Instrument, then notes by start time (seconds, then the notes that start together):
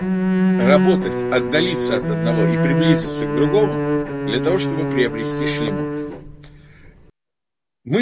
cello
0.00 F#3
1.01 B2
2.01 E3
3.04 D3
4.08 C#3
5.08 D3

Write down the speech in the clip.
работать, отдалиться от одного и приблизиться к другому, для того, чтобы приобрести шлемут. Мы